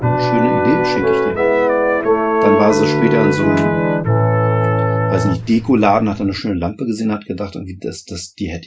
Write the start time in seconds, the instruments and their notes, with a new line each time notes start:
0.00 tuba B2, trombone D4, horn F#4, trumpet B4
0.67 tuba B3
1.00 tuba A3, trombone C#4
1.33 tuba G#3, trombone B3, horn E4, trumpet E5
1.68 trumpet D5
2.03 trombone A3, tuba A3, trumpet C#5
2.69 tuba D3, horn F#4, trumpet B4
3.38 tuba E3, trombone G#3, horn E4
3.72 horn D4
4.04 tuba A2, trombone E3, horn C#4, trumpet A4